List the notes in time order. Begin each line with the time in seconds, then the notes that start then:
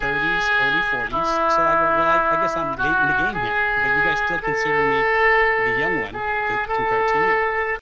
0.00 G#4
1.11 E4
2.77 F#4
3.33 G#4
4.42 A4
6.13 G#4
6.68 A4